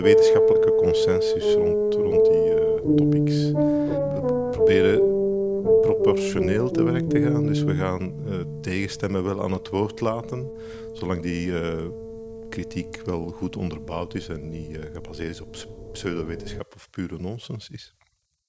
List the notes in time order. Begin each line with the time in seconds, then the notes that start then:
0.01 A3
1.39 G#3
2.10 A3
2.84 D3
3.54 D4
3.90 C#4
4.21 B3
4.57 A3
4.93 G3
5.65 A3
5.98 G3
6.36 F#3
6.71 E3
7.06 D3
7.77 A3